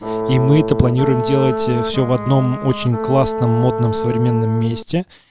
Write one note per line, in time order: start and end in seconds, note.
0.00 0.97 A2
0.97 1.93 A3
1.93 2.89 G#3
2.91 4.83 A3